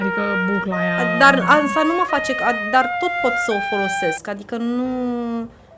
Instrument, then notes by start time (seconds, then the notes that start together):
trumpet
0.00 A#4
0.70 D#5
1.40 C#5
2.08 D#5
2.80 F5
3.50 G5